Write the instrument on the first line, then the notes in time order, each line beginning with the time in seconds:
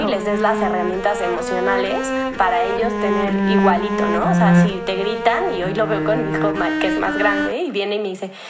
cello
0.00 G#3
0.93 A#3
1.38 B3
1.86 C4
2.35 A#3
2.80 G#3
3.29 G3
3.74 G#3
4.24 F3
4.69 A#3
5.63 D#3
6.55 D#4
7.04 D4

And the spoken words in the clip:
Y les des las herramientas emocionales para ellos tener igualito, ¿no? O sea, si te gritan, y hoy lo veo con mi hijo que es más grande, y viene y me dice,